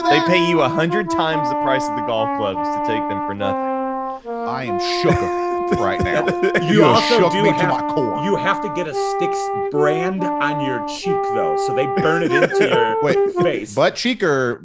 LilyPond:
\new Staff \with { instrumentName = "saxophone" } { \time 4/4 \tempo 4 = 142 e'2 f'8 e'8 d'4~ | d'4 cis'4 d'2 | c'2 ais4 f'4~ | f'1 |
d'1~ | d'4 g'2 fis'4 | d'2 g'2~ | g'4 f'8 g'8 a'4 g'8 f'8 | }